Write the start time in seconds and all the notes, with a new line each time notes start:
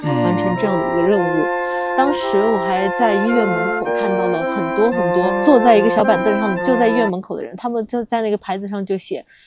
0.00 D4 F4 D5 A#5
0.54 E4 G4 C5
1.10 F4 A5
2.06 A#5
2.19 E4 G4
2.74 F4 A5
3.27 A3 F5
3.83 A#3 D5 G5
4.37 C4 E4 C5
4.91 F3 F4 A5
5.20 G3
5.49 A3
5.74 F3
6.01 C4 E4 G5
6.56 F3 F4 A5
6.84 E4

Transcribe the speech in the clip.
完成这样的一个任务。当时我还在医院门口看到了很多很多坐在一个小板凳上就在医院门口的人，他们就在那个牌子上就写